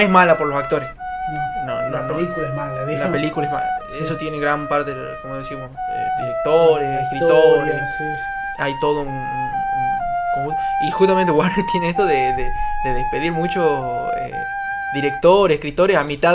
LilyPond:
\new Staff \with { instrumentName = "flute" } { \time 4/4 \tempo 4 = 126 e''2 fis''4. e''8 | dis''2 e''4 fis''4 | dis''1 | fis''4 e''4 fis''4 g''4~ |
g''2 ais''4 gis''4 | g''4 f''4 g''4 a''4 | ais''4 g''4 gis''2 | g''4 f''4 g''2 | }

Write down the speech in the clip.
es mala por los actores. No. No, no, la no. película es mala. La película es mala. Eso tiene gran parte, como decimos, eh, directores, escritores. sí. Hay todo un, un- un conjunto. Y justamente Warner tiene esto de, de, de despedir muchos eh, directores, escritores a mitad